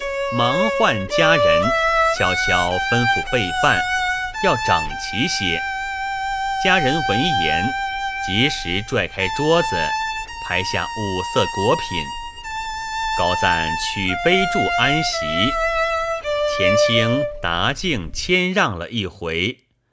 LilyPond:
\new Staff \with { instrumentName = "violin" } { \time 4/4 \tempo 4 = 111 cis''2 d''4 e''4 | fis''4 g''4 fis''2 | a''4 g''2.~ | g''1~ |
g''4 a''2 ais''4~ | ais''2. a''4~ | a''2 f''2 | e''2 d''2 | }